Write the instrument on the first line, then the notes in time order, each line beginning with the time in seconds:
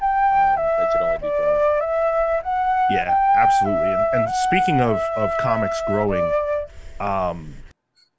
flute
0.00 G5
0.56 E5
1.21 D5
1.80 E5
2.42 F#5
3.06 G5
3.64 E5
4.26 F#5
4.86 E5
6.07 D5